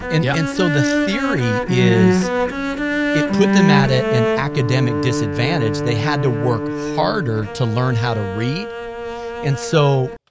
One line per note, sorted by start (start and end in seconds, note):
0.00 0.26 B3
0.29 0.56 C#4
0.56 1.10 D4
1.10 1.38 C#4
1.39 1.66 B3
1.67 2.22 F#3
2.22 2.49 B3
2.49 2.77 C#4
2.77 3.29 D4
3.29 3.84 G3
3.85 4.40 A3
4.40 7.43 D3
7.43 10.17 A#3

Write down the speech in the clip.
And yep. and so the theory is, it put them at a, an academic disadvantage. They had to work harder to learn how to read, and so